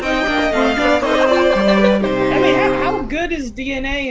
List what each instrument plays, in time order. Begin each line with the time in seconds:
0.00 cello C4, viola D#4, violin D#5 G5
0.26 cello A#3, viola D4
0.51 cello A3, viola C4, violin F5
0.76 cello B3, viola D4, violin D5
1.02 cello C4, viola D#4, violin C5 D#5
1.27 viola F4, violin D5
1.54 cello G3, viola G4
1.79 violin B4
2.00 cello C3, viola D#4, violin G4 C5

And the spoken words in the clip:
Like what the fuck? I mean, how, how good is DNA